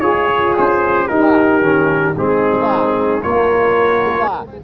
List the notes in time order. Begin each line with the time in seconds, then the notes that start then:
0.00 F4 G#4 C#5
0.57 C#4 C5
1.07 D#4 G4 A#4
1.61 D#3 C#4
2.16 G#3 C4 D#4 G#4
3.22 A#3 F4 A#4 C#5